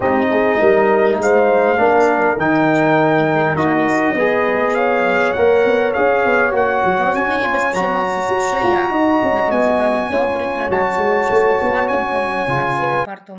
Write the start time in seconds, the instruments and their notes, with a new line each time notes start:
0.00 tuba C4, trombone D#4, horn G4, trumpet D#5
0.31 horn G#4
0.59 tuba G3, horn A#4
1.18 tuba G#3, horn C5, trumpet F5
1.77 tuba A#3, trombone D4, horn A#4
2.37 tuba D#3, trombone D#4, trumpet G5
3.54 tuba D#4, trombone F#4, trumpet D#5
4.14 tuba B3, trombone G#4, horn B4
4.74 horn C#5, trumpet F5
5.32 tuba A#3, trombone A#4, trumpet F#5
5.64 tuba B3
5.93 tuba C#4, trombone G#4, trumpet F5
6.25 tuba B3
6.51 tuba A#3, trombone F#4, trumpet F#5
6.84 tuba F#3
7.14 tuba C#4, trumpet G#5
7.41 trombone F4
7.73 tuba F#3, trombone F#4, trumpet A#5
8.29 tuba F#4
8.63 tuba F4
8.90 tuba D#4, horn D#5
9.23 tuba C#4
9.51 tuba B3, trumpet G#5
10.09 tuba C#4, trombone F4, horn C#5
10.69 tuba F#3, trombone F#4, trumpet A5
10.97 tuba G#3
11.30 tuba A3
11.61 tuba B3
11.88 tuba C#4, trumpet G#5
12.47 tuba C#3, trombone F4
12.78 horn B4